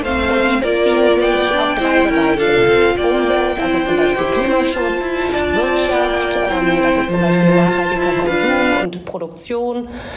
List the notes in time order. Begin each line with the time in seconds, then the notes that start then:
0.00 A3 C4 C5 F5
0.61 A#3 F4 A#4 D5
1.18 B3 D5 G5
1.52 D4
1.78 C4 E4 C5
2.09 C#4 A#4
2.36 D4 F4 A4 F5
2.67 C4
2.96 A#3 D5 G5
3.57 C4 E4 C5
3.85 D4 F4
4.15 E4 G4
4.46 C4 E4
4.71 F4 A5
4.77 F4
5.00 E4
5.31 D4 D5
5.61 C4
5.89 A#3 G5
6.49 C4 E4 C5
7.07 F3 F4 A5
7.68 F4
7.96 E4
8.25 D4 B4 F5